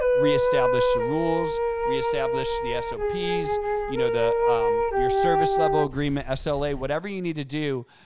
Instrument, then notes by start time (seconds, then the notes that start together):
flute
0.00 B4
0.98 A#4
2.96 G#4
3.94 A#4
4.91 G4